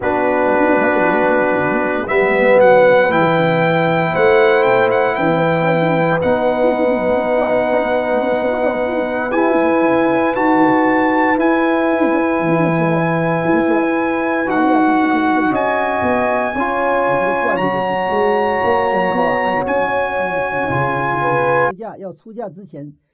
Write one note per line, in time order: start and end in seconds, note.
0.00 2.07 B3
0.00 2.07 D4
0.00 2.06 F#4
0.00 2.07 B4
2.07 2.60 G3
2.07 3.10 B3
2.07 4.11 B4
2.07 2.59 E5
2.59 3.09 F#3
2.59 3.11 F#5
3.09 4.12 E3
3.09 6.20 E4
3.09 4.15 G5
4.11 5.18 A3
4.11 5.15 C5
4.11 4.63 F#5
4.63 4.89 G5
4.91 5.15 F#5
5.15 6.21 E3
5.15 15.50 B4
5.15 6.18 G5
6.20 9.31 B3
6.20 9.31 D#4
6.20 9.31 F#5
9.31 10.35 E4
9.31 10.34 G#5
10.35 11.37 D#4
10.35 11.36 F#4
10.35 11.38 A5
11.36 14.46 E4
11.36 12.39 E4
11.36 14.49 G#5
12.39 13.42 E3
13.44 14.47 E4
14.46 15.50 D#4
14.46 16.53 F#4
14.46 15.53 F#5
15.50 16.01 C#4
15.50 16.54 D#5
15.50 17.56 G#5
16.02 16.53 B3
16.54 17.58 C#4
16.54 17.59 F4
16.54 21.20 C#5
17.56 18.09 F#3
17.56 20.70 F#4
17.56 19.63 A#5
18.09 18.61 G#3
18.63 19.13 A#3
19.13 19.64 B3
19.66 20.69 C#4
19.66 21.71 G#5
20.70 21.71 C#3
20.70 21.71 F4
21.21 21.71 B4